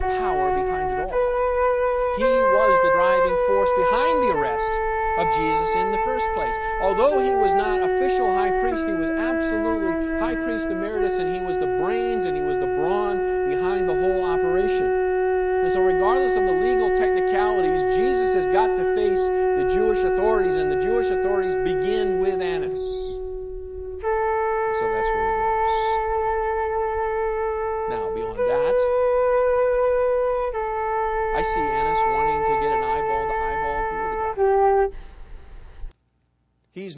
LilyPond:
\new Staff \with { instrumentName = "flute" } { \time 4/4 \tempo 4 = 55 fis'4 b'4 c''4 b'4 | a'2~ a'8 g'8 fis'4 | e'2 fis'2~ | fis'1~ |
fis'1~ | fis'2 a'2~ | a'2 b'2 | a'2.~ a'8 g'8 | }